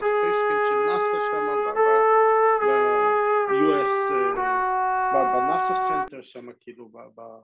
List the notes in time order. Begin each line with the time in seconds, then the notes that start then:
0.01 G#4
1.75 A4
2.60 G#4
3.47 G4
4.36 F#4